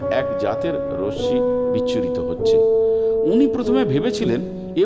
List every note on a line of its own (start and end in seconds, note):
0.00 1.17 C#4
1.17 2.37 B3
2.39 3.59 A3
3.62 4.20 G#3
4.20 4.78 F#3